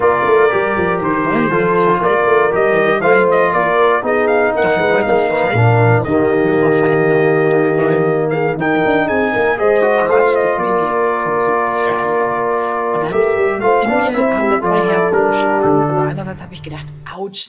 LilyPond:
<<
  \new Staff \with { instrumentName = "trumpet" } { \time 4/4 \tempo 4 = 119 d''2 c''2 | d''4 dis''4 f''8 dis''8 d''4 | dis''8 f''8 fis''4 f''2 | dis''1~ |
dis''8 f''8 g''4 gis''4 dis''4 | f''8 dis''8 d''2.~ | d''2 e''4 f''4 | e''4 d''4 ais'4 a'4 | }
  \new Staff \with { instrumentName = "horn" } { \time 4/4 ais'2. a'4 | ais'2 c''4 ais'4 | gis'4 ais'8 b'8 gis'8 b'8 ais'4 | g'1~ |
g'8 gis'8 ais'4 gis'8 ais'8 c''4~ | c''4 ais'2.~ | ais'2. c''8 d''8 | c''8 g'8 a'4. g'4 fis'8 | }
  \new Staff \with { instrumentName = "trombone" } { \time 4/4 f'4 g'2 f'4~ | f'4 g'4 f'2 | dis'2. d'4 | ais1~ |
ais4 dis'2 gis'8 fis'8 | f'1~ | f'2 g'4 f'8 d'8 | e'4 f'8 e'8 d'2 | }
  \new Staff \with { instrumentName = "tuba" } { \time 4/4 ais8 a8 g8 f8 dis4 f4 | ais8 a8 g4 a4 ais4 | b4 ais8 gis8 ais4 ais,4 | dis1~ |
dis4 dis'8 d'8 c'8 ais8 gis4 | a4 ais2.~ | ais2 a8 g8 a8 b8 | c'4 f4 g4 d4 | }
>>